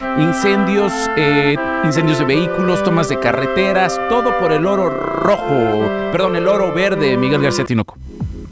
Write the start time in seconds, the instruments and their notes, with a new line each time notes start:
0.00 clarinet C4, bassoon C4, oboe G4, flute E5
0.39 bassoon B3
0.73 bassoon A3, oboe A4, flute F5
1.16 clarinet D4
1.53 bassoon C4, clarinet E4, oboe G4, flute E5
1.91 clarinet F4, oboe A4
2.30 bassoon F3, clarinet G4, oboe B4, flute D5
2.71 bassoon G3
3.07 bassoon C4, oboe C5, flute E5
3.84 oboe D5, flute F5
4.25 bassoon B3
4.60 bassoon C4, oboe C5, flute E5
5.00 bassoon E4
5.37 bassoon A3, clarinet F4, flute F5
5.76 bassoon G3, clarinet G4, flute E5
6.16 bassoon F3, clarinet A4, flute D5
6.90 bassoon G3, clarinet G4, oboe B4
7.30 clarinet F4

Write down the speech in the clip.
Incendios, eh, incendios de vehículos, tomas de carreteras, todo por el oro rojo, perdón, el oro verde, Miguel García Tinoco.